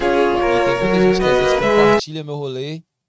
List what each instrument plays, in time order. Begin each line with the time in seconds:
0.00 cello C#4, horn F4, violin G#4 C#5
0.40 cello A#3, violin A#4
0.81 cello F#3, horn F#4
1.19 cello B3, violin B4 D#5
1.42 cello A#3
1.61 cello G#3, horn G#4, violin E5